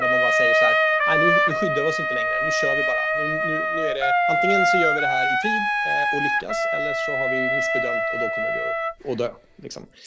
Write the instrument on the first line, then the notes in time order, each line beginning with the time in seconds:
trumpet
0.00 D#5
0.99 D5
1.49 D#5
4.00 F5
4.98 F#5
5.43 G#5
6.48 E5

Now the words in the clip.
där man bara säger så här, nej nu, nu skyddar vi oss inte längre, nu kör vi bara. Nu, nu, nu är det, antingen så gör vi det här i tid eh, och lyckas, eller så har vi missbedömt och då kommer vi att och dö. Liksom.